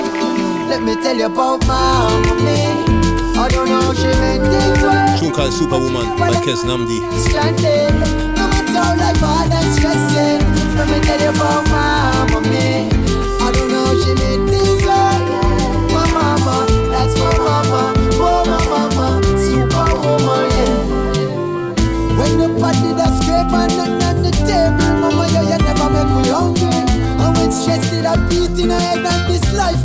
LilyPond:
\new Staff \with { instrumentName = "clarinet" } { \time 4/4 \tempo 4 = 69 e'2 f'4 e'4 | f'8 dis'8 d'4 f'2~ | f'4 dis'2 d'4 | dis'2. g'4~ |
g'4 f'4 e'4 a'4~ | a'2 g'4 a'4 | g'8 f'8 e'4 c'2 | d'4 g8 c'4 b8 c'4 | }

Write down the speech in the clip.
Let me tell you about my mommy. I don't know she meant things well. Tune called Superwoman by Keznamdi. Stranded. No matter how life hard and stressing. Let me tell you about my mommy. I don't know she meant things well. My mama, that's my mama. Oh, my mama, superwoman, yeah. When the did a scrape and nothing on the table. Mama, you, you never make me hungry. And when stress did a beat in her head And this life.